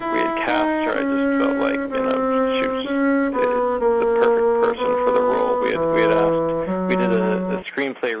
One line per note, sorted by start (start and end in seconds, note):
0.00 0.46 E4
0.47 0.94 D#4
0.94 1.89 C#4
1.90 2.84 C4
2.84 3.31 C#4
3.32 3.79 B3
3.79 4.74 A#3
4.77 5.72 B3
5.73 6.65 E3
6.65 7.61 F#3